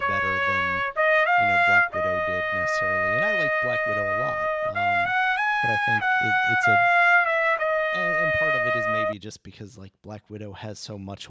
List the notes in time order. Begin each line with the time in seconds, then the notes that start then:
0.00 C#5
0.96 D#5
1.25 F5
1.92 D#5
4.74 F5
5.06 F#5
5.37 G#5
6.00 F#5
6.62 F5
7.25 E5
7.58 D#5